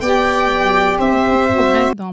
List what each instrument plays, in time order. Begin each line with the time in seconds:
0.00 tuba B3, saxophone G4, viola D5, violin G5
0.98 tuba C4, viola C5, violin E5
1.50 saxophone F#4